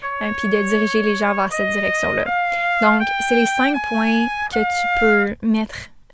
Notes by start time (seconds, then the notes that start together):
0.01 C#5
1.50 D#5
2.25 F5
3.00 G5
3.74 G#5
4.52 F5